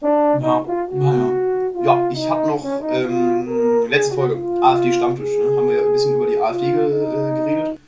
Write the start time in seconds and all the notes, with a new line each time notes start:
0.02 D4
0.41 D#4
0.67 F4
0.88 F#4
1.73 F4
2.14 D#4
2.61 C#4
2.80 D#4
3.03 F4
3.46 A#4
3.89 G#4
4.10 F#4
4.33 F4
5.18 G#4
6.49 F4
6.90 D#4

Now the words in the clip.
Ja, naja. Ja, ich habe noch ähm, letzte Folge, AfD Stammtisch, ne? haben wir ja ein bisschen über die AfD ge, äh, geredet